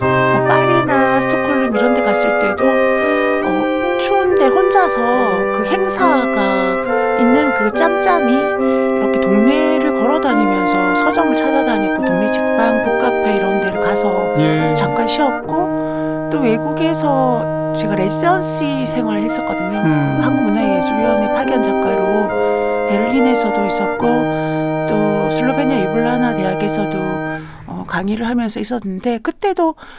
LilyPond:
<<
  \new Staff \with { instrumentName = "trumpet" } { \time 4/4 \tempo 4 = 70 c''8 d''8 dis''4 f''4 dis''4 | g''4 d''2 e''4 | f''4 g''4 e''2 | f''4 g''4 gis''4 g''4 |
f''2 g''2~ | g''2~ g''8 f''8 g''4~ | g''2 f''2 | g''1 | }
  \new Staff \with { instrumentName = "horn" } { \time 4/4 g'4 c''4 d''4 c''8 b'8 | c''4 b'2 c''4~ | c''4 d''4 c''2 | ais'2 c''4 g'4 |
c''4 ais'2.~ | ais'1 | d''4 g'4 c''4 ais'4~ | ais'1 | }
  \new Staff \with { instrumentName = "trombone" } { \time 4/4 dis'4 g'4 gis'4 g'4~ | g'1 | a'4 g'2. | f'4 dis'2.~ |
dis'4 d'4 dis'2~ | dis'1 | d'4 dis'2 d'4 | dis'1 | }
  \new Staff \with { instrumentName = "tuba" } { \time 4/4 c4 c'4 b4 c'8 d'8 | dis'8 f'8 g'4 g4 c'4 | b8 a8 b4 c'2 | d'4 dis'4 c'4 ais4 |
gis4 ais4 dis2~ | dis2 dis'4. d'8 | c'8 b8 c'8 ais8 gis4 ais4 | dis1 | }
>>